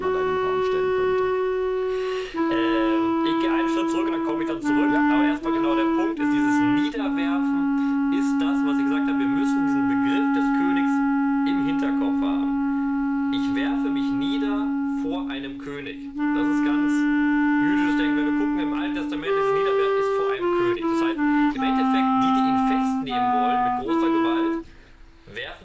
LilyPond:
\new Staff \with { instrumentName = "clarinet" } { \time 4/4 \tempo 4 = 78 fis'2. e'4~ | e'2 d'4 e'4 | d'4 cis'2.~ | cis'1~ |
cis'1~ | cis'4 d'2.~ | d'4 g'4. f'8 e'8 d'8 | c'2 b4 e'4 | }